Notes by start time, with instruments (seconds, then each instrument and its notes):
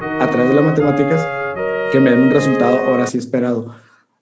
0.00 tuba D#3, trombone F#4, horn A#4, trumpet D#5
0.40 horn C5
0.78 tuba C#3, trombone G#4, horn C#5, trumpet F5
1.54 tuba F#3, trombone A#4, trumpet D#5
2.33 tuba G#3, trombone G#4, horn C5
2.74 trombone F#4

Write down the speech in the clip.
a través de las matemáticas que me den un resultado ahora sí esperado.